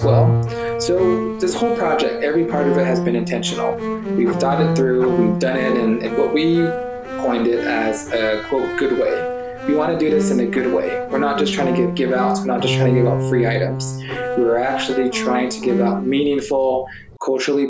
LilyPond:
\new Staff \with { instrumentName = "double bass" } { \time 4/4 \tempo 4 = 119 ais,4 ais4 a4 ais4~ | ais4 f2 ais8 a8 | g8 f8 e4 f4 a4 | ais4 b4 c'4 d'4 |
e'4 f'4 b4 c'4 | g4 c'8 b8 a8 g8 f4 | g4 c2. | b4 c'8 b8 a4 g4 | }